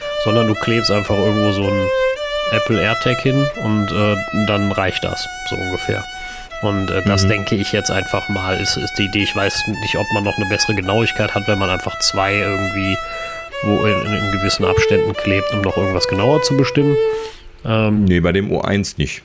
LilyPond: \new Staff \with { instrumentName = "violin" } { \time 4/4 \tempo 4 = 111 d''4 e''4 d''4 c''4 | d''4 e''4 d''8 e''4.~ | e''4 fis''2. | e''2 fis''2~ |
fis''4 gis''4 a''4 gis''4 | fis''2 e''2~ | e''4 cis''4 e''4 a'4 | d''4 cis''8 b'4. a'4 | }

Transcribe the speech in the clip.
sondern du klebst einfach irgendwo so ein Apple AirTag hin und äh, dann reicht das, so ungefähr. Und äh, das mhm. denke ich jetzt einfach mal, ist, ist die Idee. Ich weiß nicht, ob man noch eine bessere Genauigkeit hat, wenn man einfach zwei irgendwie wo in, in gewissen Abständen klebt, um noch irgendwas genauer zu bestimmen. Ähm, nee, bei dem O1 nicht.